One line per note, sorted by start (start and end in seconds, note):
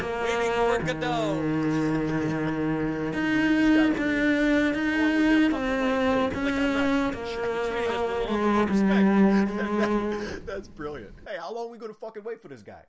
0.00 0.79 A#3
0.81 3.13 D#3
3.13 3.92 D#4
3.97 4.74 D4
4.74 5.51 D#4
5.51 6.30 C4
6.34 7.13 C#4
7.13 8.28 A#3
8.28 8.67 G#3
8.69 9.47 G3
9.47 10.26 G#3